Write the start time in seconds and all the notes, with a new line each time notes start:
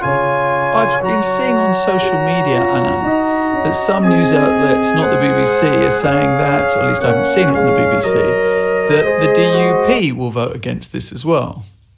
0.00 C#3 F4 C#5 G#5
1.01 F#3 F#4 A#5
2.03 F#4
2.51 F4
3.02 D#4 D#5
3.52 C#4
4.02 C4 G#4 G#5
5.00 G#3 C5 F#5
6.02 C#4 C#5 F5
7.00 A#3 C#4 F#5
7.52 G#3 F5
8.01 F#3 A#4 D#5
9.03 G#3 G#4 C5
9.53 F#4